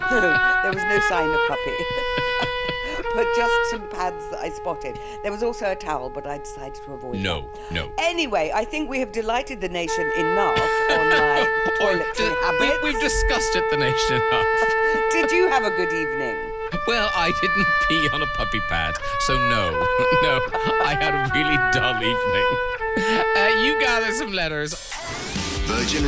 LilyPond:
\new Staff \with { instrumentName = "oboe" } { \time 4/4 \tempo 4 = 79 fis'4 gis'8 ais'8 b'2 | ais'4 gis'2.~ | gis'1~ | gis'4 a'2. |
b'4 a'2.~ | a'2 d''2~ | d''4 cis''4 b'4 a'8 g'8 | fis'4 b'4 a'2 | }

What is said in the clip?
No, there was no sign of puppy, but just some pads that I spotted. There was also a towel, but I decided to avoid. It. No, that. no. Anyway, I think we have delighted the nation enough on my Or toiletry d- we, habits. we've discussed it, the nation enough. Did you have a good evening? Well, I didn't pee on a puppy pad, so no, no, I had a really dull evening. Uh, you gather some letters. Virgin